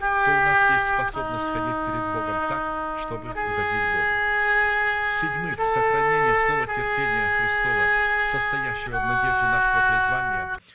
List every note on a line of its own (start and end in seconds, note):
0.00 1.11 G4
1.13 3.35 D#4
3.35 5.57 G#4
5.57 6.67 A4
6.67 8.89 G#4
8.91 10.58 F#4